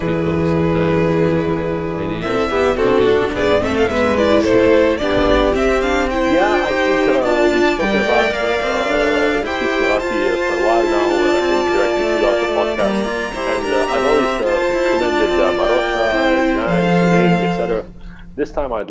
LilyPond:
<<
  \new Staff \with { instrumentName = "violin" } { \time 4/4 \tempo 4 = 108 b'1 | e''4 a'4 d''8 e''16 f''16 e''8 d''8 | c''4 d''4 e''8 f''8 g''4~ | g''4 a''4 g''4 f''4~ |
f''4 g''4 a''2~ | a''2. ais''4~ | ais''2 a''2 | g''2 f''2 | }
  \new Staff \with { instrumentName = "violin" } { \time 4/4 gis'1 | a'8 g'8 fis'4 gis'8 a'8 b'4 | a'4 g'2 c''4~ | c''4 d''2.~ |
d''4 c''2. | d''1 | c''8 ais'8 e''4 c''4 d''4~ | d''4 c''2. | }
  \new Staff \with { instrumentName = "viola" } { \time 4/4 e'1~ | e'4 d'4. c'8 b8 e'8~ | e'4 d'4 c'8 d'8 e'8 f'8 | g'4 f'4 ais'2 |
a'4 g'4 f'2~ | f'2. ais4 | g'2 f'2~ | f'4 e'4 a'2 | }
  \new Staff \with { instrumentName = "cello" } { \time 4/4 e1 | c'8 b8 c'8 d'8 b8 a8 gis4 | a4 b4 c'4. d'8 | dis'4 d'4 g8 a8 ais8 c'8 |
d'4 e'4 f'4. e'8 | d'8 c'8 ais8 a8 ais8 a8 g8 f'8 | e'8 d'8 c'4 f'8 e'8 d'8 c'8 | ais4 c'4 f2 | }
>>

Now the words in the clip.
people sometimes with his uh, ideas. Not easy to find one person of this uh, qualities. Yeah, I think uh, we've spoken about uh, this week's Moratti uh, for a while now, uh, indirectly throughout the podcast. And I've always commended Marotta, Zhang, Suning, etc. This time I'd